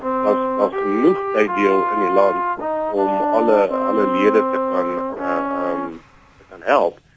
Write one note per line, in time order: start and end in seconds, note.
0.00 0.72 C4
0.72 1.46 G4
1.46 2.58 F4
2.60 2.95 D#4
2.95 3.68 D4
3.68 5.16 C4
5.17 5.91 C#4